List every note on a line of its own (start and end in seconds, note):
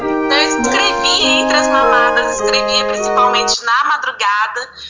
0.00 0.59 D#4
0.00 0.59 G4
0.00 1.18 A#4
0.06 1.22 G5
0.61 1.20 C#4
0.61 1.19 F4
1.19 1.79 C4
1.19 2.37 D#4
1.19 2.97 C5
1.19 2.38 G#5
1.80 2.36 A#3
2.36 3.54 G#3
2.36 2.97 G#4
2.36 3.54 D#5
2.97 3.54 F#4
2.97 3.54 A#4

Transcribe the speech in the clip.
Então eu escrevia entre as mamadas, escrevia principalmente na madrugada.